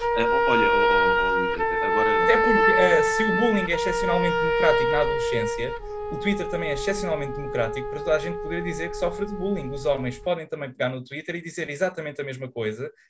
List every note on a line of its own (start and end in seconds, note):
0.00 1.58 A#4
1.58 3.68 A4
3.71 5.79 A#4
5.79 10.26 G#4